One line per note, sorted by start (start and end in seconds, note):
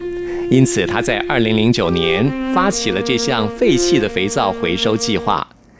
0.00 1.80 F4
1.80 2.25 G4
2.25 2.70 C4
2.71 3.61 A#3
3.62 4.04 F3
4.04 5.40 A#3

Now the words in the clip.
因此，他在二零零九年发起了这项废弃的肥皂回收计划，